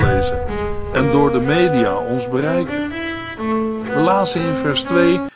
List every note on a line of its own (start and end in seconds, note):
0.00 0.47 B3
0.48 0.96 G#3
0.99 1.44 A#3
1.44 2.41 B3
2.42 2.66 C4
2.68 2.90 D4
2.90 3.38 E4
3.38 3.86 A3
3.87 4.35 B3
4.38 4.84 C4
4.84 5.29 C#4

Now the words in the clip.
lezen en door de media ons bereiken. We lazen in vers 2